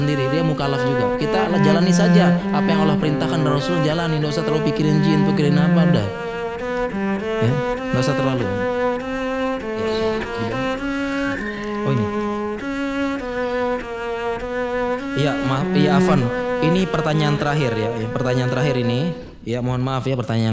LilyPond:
\new Staff \with { instrumentName = "cello" } { \time 4/4 \tempo 4 = 100 c'4 b4 a8 g8 f4 | g4 c4 c'8 ais8 a4 | g4 f4 ais4 b8 g8 | a8 b8 c'4 b4 c'4 |
a4 ais8 c'8 cis'4 gis4~ | gis4 cis'4 b4 ais4 | b4 cis'4 fis4 b4 | ais8 gis8 ais4 b2 | }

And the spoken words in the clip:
sendiri, dia mukalaf juga. Kita jalani saja apa yang Allah perintahkan dan Rasul jalani, enggak usah terlalu pikirin jin, pikirin apa udah. Ya, enggak usah terlalu. Ya, di bawah. Oh ini. Iya, maaf, iya Afan. Ini pertanyaan terakhir ya. Pertanyaan terakhir ini Ya mohon maaf ya pertanyaan